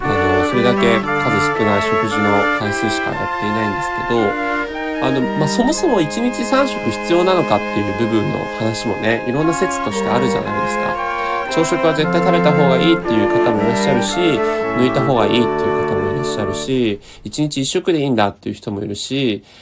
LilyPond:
<<
  \new Staff \with { instrumentName = "trumpet" } { \time 4/4 \tempo 4 = 115 d''4. e''8 f''4 e''4 | f''4 g''4 a''2 | f''4 g''8 gis''8 ais''4 gis''4~ | gis''1~ |
gis''2. ais''4 | gis''4 g''2 f''4~ | f''4 d''4 e''8 f''16 g''16 f''8 e''8~ | e''4 d''2. | }
  \new Staff \with { instrumentName = "viola" } { \time 4/4 a'4 b'8 cis''8 d''4 cis''4 | d''4 c''2. | ais'2. c''4~ | c''1~ |
c''2 cis''2 | c''4 cis''4 c''4 a'4~ | a'4 f'4 ais'4 a'4~ | a'8 g'8 fis'2. | }
  \new Staff \with { instrumentName = "trombone" } { \time 4/4 fis'4 g'4 a'2~ | a'4 g'4 f'2~ | f'4 dis'2.~ | dis'1~ |
dis'2 f'4 ais4 | f'2 e'4 c'4~ | c'4 d'2. | cis'4 a2. | }
  \new Staff \with { instrumentName = "cello" } { \time 4/4 d'4 g4 d4 a4 | d'4 e'4 f'2 | d'4 dis'4 g4 gis4~ | gis1~ |
gis2 cis'4 g4 | gis4 ais4 c'4 f4~ | f4 ais8 a8 g4 a4 | a,4 d2. | }
>>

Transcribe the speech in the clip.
あの、それだけ数少ない食事の回数しかやっていないんですけど、あの、まあ、そもそも1日3食必要なのかっていう部分の話もね、いろんな説としてあるじゃないですか。朝食は絶対食べた方がいいっていう方もいらっしゃるし、抜いた方がいいっていう方もいらっしゃるし、1日1食でいいんだっていう人もいるし、